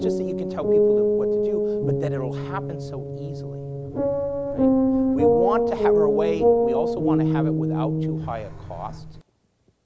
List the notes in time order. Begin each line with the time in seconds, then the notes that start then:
0.00 F#3
0.62 G#3
1.82 C#3
3.95 C#4
4.57 C4
5.18 A#3
5.77 G#3
6.40 A#3
6.97 D#3